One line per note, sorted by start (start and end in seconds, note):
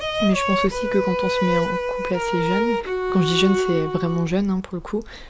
0.00 0.33 D#5
0.33 0.69 C#5
0.70 2.12 B4
2.12 2.84 A#4
2.85 4.28 F#4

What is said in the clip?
Mais je pense aussi que quand on se met en couple assez jeune, quand je dis jeune, c'est vraiment jeune hein, pour le coup,